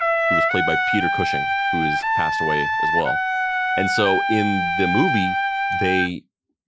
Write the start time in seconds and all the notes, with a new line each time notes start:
0.00 E5
0.49 F#5
0.99 G5
2.02 A5
3.04 F#5
4.04 G5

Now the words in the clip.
who was played by Peter Cushing, who has passed away as well. And so in the movie, they